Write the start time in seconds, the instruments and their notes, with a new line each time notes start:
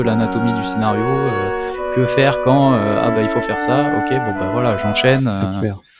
0.00 bassoon F#3, clarinet C#4, oboe A#4, flute F#5
0.85 bassoon A#3, clarinet F#4, oboe C#5
1.72 bassoon B3, oboe B4, flute D5
2.59 bassoon C#4, clarinet E4, oboe A4, flute E5
3.47 bassoon D4, clarinet D4, flute F#5
4.34 bassoon G#3, oboe B4, flute E5
4.75 clarinet B3